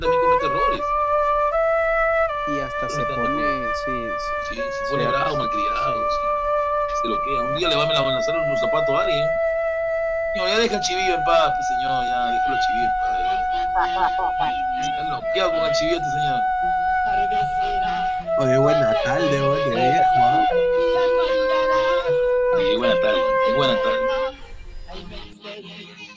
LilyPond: \new Staff \with { instrumentName = "flute" } { \time 4/4 \tempo 4 = 79 b'8 cis''8 d''4 e''4 d''4~ | d''2 cis''4 d''4~ | d''2 e''2~ | e''2 fis''2~ |
fis''1 | e''4 fis''2. | e''4 cis''4 fis''4 b'4 | c''4 b'4 c''2 | }